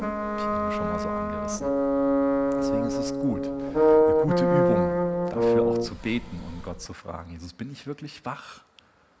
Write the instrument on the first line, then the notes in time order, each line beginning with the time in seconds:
bassoon
0.00 G#3
1.59 C#3
3.73 D#3
4.27 F3
5.32 A#2